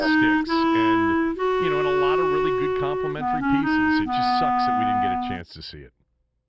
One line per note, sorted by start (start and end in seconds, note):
0.00 0.43 D#4
0.46 1.35 E4
1.35 3.16 F#4
3.17 3.39 B3
3.39 3.62 C#4
3.62 4.04 D#4
4.04 5.40 B3